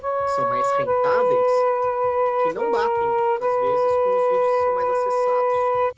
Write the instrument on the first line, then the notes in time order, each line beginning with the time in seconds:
saxophone
0.00 C#5
0.85 B4
2.54 A#4
3.39 B4